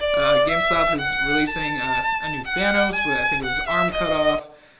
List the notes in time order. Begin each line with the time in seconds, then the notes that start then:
0.00 D5
0.48 E5
0.98 F#5
1.47 A5
2.44 F#5
2.92 G#5
3.43 F#5
3.66 E5
3.92 D#5